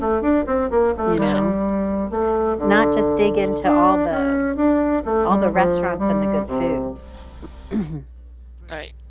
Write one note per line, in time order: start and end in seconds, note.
0.00 0.21 A3
0.21 0.45 D4
0.46 0.69 C4
0.70 0.94 A#3
0.97 1.16 A3
1.16 2.10 G3
2.10 2.57 A3
2.58 3.62 D3
3.62 4.09 D4
4.10 4.56 C#4
4.56 5.02 D4
5.05 5.28 A3
5.28 5.51 G3
5.52 5.98 F3
5.98 6.45 G3
6.47 6.94 C3